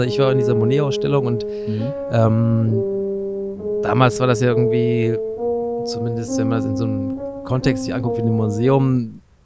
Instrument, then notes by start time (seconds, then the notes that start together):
tuba
0.02 G#3
1.77 C#4
2.68 G3
3.58 G#3
4.49 A3
5.37 A#3
6.27 C4
7.16 C#4
7.62 C4
8.03 A#3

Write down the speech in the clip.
ich war in dieser Monet-Ausstellung und mhm. ähm, damals war das ja irgendwie, zumindest wenn man es in so einem Kontext sich anguckt wie ein Museum,